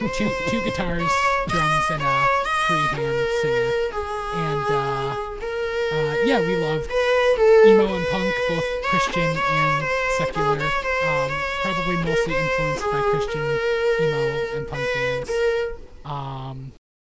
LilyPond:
\new Staff \with { instrumentName = "viola" } { \time 4/4 \tempo 4 = 122 c''2 cis''4 dis''4 | cis''4 dis''4 ais'2 | gis'2. ais'4~ | ais'2 b'4 a'4 |
b'2 cis''8 c''8 cis''4 | c''4 gis'8 cis''8 c''4 cis''4~ | cis''8 ais'8 c''4 gis'4 ais'4~ | ais'2 b'4 ais'4 | }